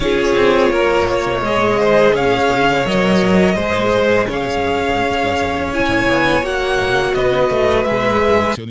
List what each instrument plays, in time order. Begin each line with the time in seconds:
0.00 cello C#4, viola F4, violin G#4 C#5
0.35 cello C4
0.70 cello A#3, violin A#4
1.08 violin C#5
1.41 cello G#3, viola G#4, violin D#5
1.79 violin C5
2.13 cello C#4, violin C#5 F5
2.85 cello F#3, viola A#4, violin D#5
3.55 cello G#3, violin C5
3.61 viola G#4
4.29 cello C#4, violin C#5 F5
5.73 viola E4, violin G#5
6.08 cello B3
6.42 cello A#3, viola F#4, violin F#5
7.14 cello B3, violin B4 D#5
7.49 cello A3
7.84 cello G#3, viola G#4, violin E5